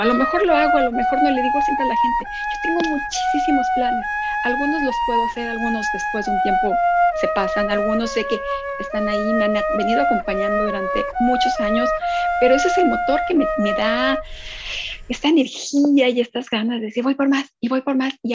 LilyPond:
\new Staff \with { instrumentName = "flute" } { \time 4/4 \tempo 4 = 135 dis''4 f''4 fis''4 gis''4 | ais''4 gis''2 fis''4~ | fis''4 gis''2 ais''4 | gis''2 fis''4 f''4 |
dis''2 cis''2 | dis''2 f''4 dis''4 | cis''4 fis''4 dis''4 f''4~ | f''2 dis''2 | }